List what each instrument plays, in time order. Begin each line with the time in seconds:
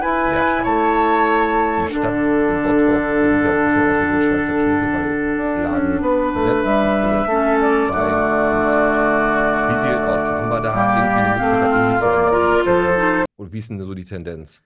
0.00 clarinet E4, bassoon E4, oboe B4, flute G#5
0.63 bassoon A3, oboe C#5, flute A5
1.89 bassoon D3, clarinet D4, oboe A4, flute F#5
5.36 bassoon D4
5.69 bassoon C#4
6.00 bassoon B3, oboe B4
6.34 bassoon A3
6.62 bassoon G3, flute E5
7.25 bassoon A3, clarinet C#4, oboe A4
7.61 flute D5
7.91 bassoon D3, clarinet A3, oboe F#4
10.73 bassoon G3, clarinet A#3, oboe G4
11.37 bassoon A3, clarinet C4, flute F5
11.70 oboe F4
11.99 bassoon A#3, clarinet A#3, flute D5
12.31 clarinet F4, oboe A#4
12.65 bassoon F3, oboe A4, flute C5
12.96 clarinet D#4